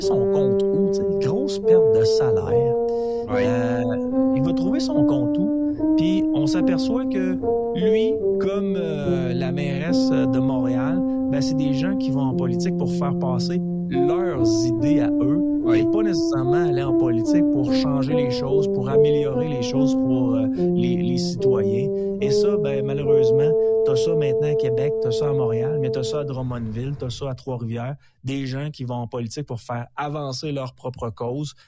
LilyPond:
\new Staff \with { instrumentName = "tuba" } { \time 4/4 \tempo 4 = 73 g2 a4 ais4 | b4 c'4 d'4 dis'4 | c'4 ais8 a8 g4 f4 | c'2. f4~ |
f4 f'8 e'8 d'4 e'4 | f'8 e'8 d'8 c'8 b8 g8 a8 b8 | c'4 f4 g4 gis4 | a1 | }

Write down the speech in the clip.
son compte où? Tu sais, grosse perte de salaire. Euh, il va trouver son compte où? Puis on s'aperçoit que lui, comme euh, la mairesse de Montréal, ben, c'est des gens qui vont en politique pour faire passer leurs idées à eux et pas nécessairement aller en politique pour changer les choses, pour améliorer les choses pour euh, les, les, citoyens. Et ça, ben malheureusement, t'as ça maintenant à Québec, t'as ça à Montréal, mais t'as ça à Drummondville, t'as ça à Trois-Rivières, des gens qui vont en politique pour faire avancer leur propre cause